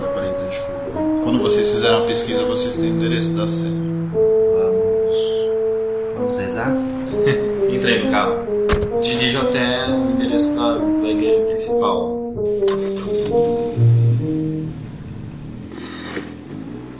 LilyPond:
\new Staff \with { instrumentName = "tuba" } { \time 4/4 \tempo 4 = 131 cis'2 dis'4 gis4 | ais4 b4 e2~ | e4 a2.~ | a4. b4 c'4 gis8~ |
gis8 g4 c'8 ais8 gis4 ais8~ | ais8 b4 c'4 d'4 dis'8~ | dis'8 a4 ais4. gis8 g8~ | g8 gis8 ais4 ais,4 dis4 | }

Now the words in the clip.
da colheita de fogo. Quando vocês fizeram a pesquisa, vocês têm o endereço da sede. Vamos. Vamos rezar? Entrei no carro. Dirijo até o endereço da, da igreja principal.